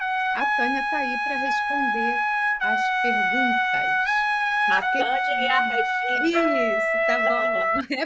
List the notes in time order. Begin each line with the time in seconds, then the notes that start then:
0.00 F#5
0.38 G#5
2.60 F#5
4.05 G#5
4.81 F#5
6.33 E5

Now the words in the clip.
a Tânia está aí para responder as perguntas. A Tânia e a Regina. Isso, tá bom. É